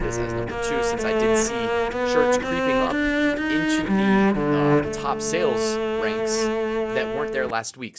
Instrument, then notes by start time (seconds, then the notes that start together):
cello
0.00 A#2
0.49 A#3
0.97 A3
1.46 A#3
1.92 B3
2.42 C4
2.91 D4
3.37 D#4
3.87 G3
4.35 D3
4.83 A3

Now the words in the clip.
this as number two since I did see shirts creeping up into the um, top sales ranks that weren't there last week.